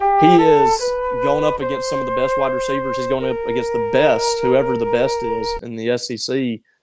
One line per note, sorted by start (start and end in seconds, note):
0.00 0.38 G4
0.38 0.78 A4
0.79 1.59 B4
1.60 3.20 C5
3.20 5.59 A#4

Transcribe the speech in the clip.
he is going up against some of the best wide receivers. He's going up against the best, whoever the best is in the SEC